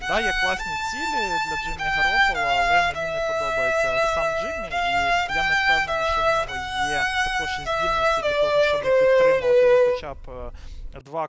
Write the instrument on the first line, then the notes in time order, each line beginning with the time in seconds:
violin
0.00 F#5
0.59 A5
1.78 G5
2.34 F5
2.94 E5
4.70 F5
5.28 G5
5.87 E5
6.48 F#5
7.65 E5
8.22 D5
8.83 C5
9.41 B4